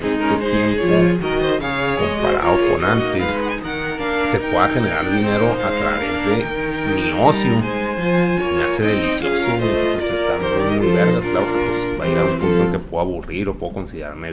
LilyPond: <<
  \new Staff \with { instrumentName = "violin" } { \time 4/4 \tempo 4 = 150 gis'8 ais'8 c''4 cis''4 dis''4 | f''4 dis''4 cis''4 dis''4 | f''8 fis''16 gis''16 fis''4 f''4 g''4~ | g''2 f''2 |
g''2 ais''4 gis''4~ | gis''2 g''4 f''4 | dis''4 d''4 c''8 d''16 dis''16 c''4 | ais'2 c''4 a'4 | }
  \new Staff \with { instrumentName = "violin" } { \time 4/4 dis'4 gis'2 ais'8 c''8 | cis''4. c''8 ais'8 gis'8 fis'4 | b'4 ais'2.~ | ais'4 c''2 ais'4~ |
ais'2. c''4~ | c''4 cis''4 dis''4 gis'8 ais'8 | c''4 ais'2 a'4 | f'2 g'4 f'4 | }
  \new Staff \with { instrumentName = "viola" } { \time 4/4 c'8 cis'8 dis'4 f'4 fis'4 | gis'4. fis'8 f'4 dis'4~ | dis'2 d'4 dis'4~ | dis'2. d'4 |
dis'1 | f'2 dis'4 f'4~ | f'2 g'4 f'8 dis'8 | d'2 c'2 | }
  \new Staff \with { instrumentName = "cello" } { \time 4/4 gis2 f4 dis4 | cis4 gis4 ais4 b8 ais8 | gis4 dis4 ais4 dis'4~ | dis'8 d'8 c'8 ais8 gis4 ais4 |
dis2 g4 gis4 | f4 ais4 c'4 cis'4 | a4 ais4 dis4 f4 | ais,2 e4 f4 | }
>>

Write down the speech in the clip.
este tiempo, comparado con antes, se pueda generar dinero a través de mi ocio. Se me hace delicioso, güey. O sea, está muy, muy vergas. Claro que pues va a llegar un punto en que puedo aburrir o puedo considerarme